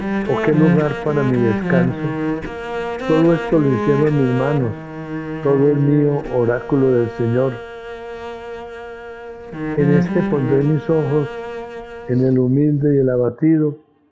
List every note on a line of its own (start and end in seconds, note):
0.00 0.26 G3
0.26 0.53 A3
0.53 0.80 F3
0.81 1.06 A#3
1.06 1.34 G#3
1.35 1.62 G3
1.62 1.87 F3
1.87 2.42 D#3
2.45 2.99 A#3
2.99 3.25 C4
3.25 3.52 A#3
3.53 4.07 G#3
4.07 4.61 A#3
4.61 6.24 D#3
6.26 9.52 A#3
9.52 9.78 D#3
9.78 10.06 F3
10.07 10.34 G3
10.34 10.61 D#3
10.61 12.25 A#3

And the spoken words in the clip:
¿O qué lugar para mi descanso? Todo esto lo hicieron mis manos, todo es mío, oráculo del Señor. En este pondré mis ojos, en el humilde y el abatido,